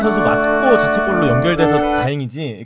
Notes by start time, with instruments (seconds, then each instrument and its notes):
0.00 bassoon D3, clarinet A3, oboe F#4, flute D5
1.05 bassoon D2
1.53 bassoon D4, clarinet A4, oboe A4, flute F#5
1.81 oboe B4